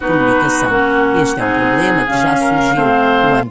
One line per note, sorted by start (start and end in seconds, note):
0.00 0.69 B3
0.00 0.70 D#4
0.00 1.37 F#4
0.00 0.70 B4
0.69 1.38 A#3
0.69 1.37 C#4
0.69 2.06 F#5
1.37 2.07 C4
1.37 2.06 D#4
1.37 2.40 G#4
2.06 2.74 C#4
2.06 2.76 C#4
2.06 3.43 F5
2.40 2.74 A#4
2.74 3.43 A3
2.74 3.43 C4
2.74 3.43 C5